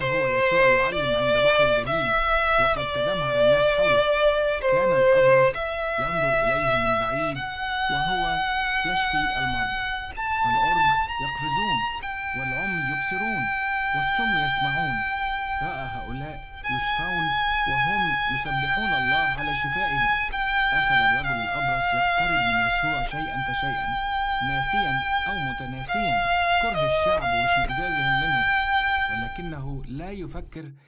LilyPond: \new Staff \with { instrumentName = "violin" } { \time 4/4 \tempo 4 = 65 c''4 d''4 e''4 d''4~ | d''4 c''4 e''2 | fis''2. a''4 | ais''4 g''2.~ |
g''2 gis''2 | g''4 gis''4 g''4 f''4~ | f''4 g''2. | f''4 dis''8 f''8 g''2 | }